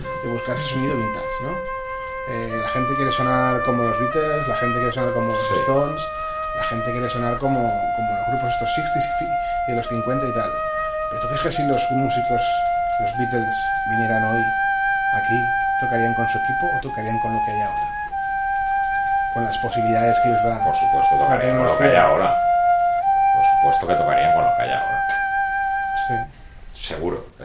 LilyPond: \new Staff \with { instrumentName = "flute" } { \time 4/4 \tempo 4 = 73 c''2. d''4~ | d''4 dis''4 c''4 dis''4~ | dis''4 f''2. | dis''2 f''2 |
g''1~ | g''8 gis''4. g''2 | f''4 g''4 dis''4 f''4 | g''4 f''4 g''2 | }